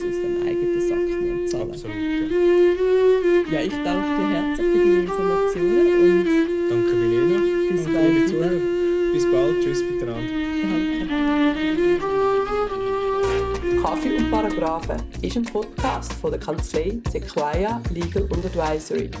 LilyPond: \new Staff \with { instrumentName = "viola" } { \time 4/4 \tempo 4 = 130 f'1 | dis'4 f'4 fis'4 f'8 dis'8 | d'2 f'4 g'4 | f'4. e'8 f'2~ |
f'4 e'4 f'2~ | f'2 dis'2 | d'4 dis'8 f'8 g'4 gis'8 g'8~ | g'4. f'8 dis'2 | }